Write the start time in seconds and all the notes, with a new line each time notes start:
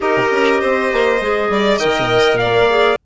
0.00 D#4 G4 A#4 D#5
0.31 C#4
0.60 C4 C5
0.92 A#3
1.20 G#3 G#4
1.49 G3 D5
1.78 D#3 A#4 D#5 G5
2.37 D5 F5
2.44 A#3
2.69 G#4